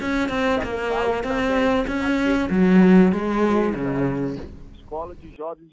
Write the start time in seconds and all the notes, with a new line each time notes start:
0.00 C#4
0.28 C4
0.63 A#3
1.23 C4
1.87 C#4
2.50 F#3
3.12 G#3
3.74 C#3